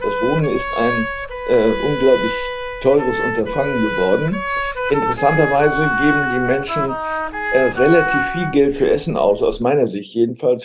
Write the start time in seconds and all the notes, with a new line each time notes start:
0.00 B4
0.42 C#5
1.29 B4
2.98 A4
3.45 B4
4.31 C#5
4.75 B4
4.93 A4
5.16 G#4
5.58 F#4
6.68 E4
6.86 D#4
7.32 G#4
7.75 F#4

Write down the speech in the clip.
Das Wohnen ist ein äh, unglaublich teures Unterfangen geworden. Interessanterweise geben die Menschen äh, relativ viel Geld für Essen aus, aus meiner Sicht jedenfalls.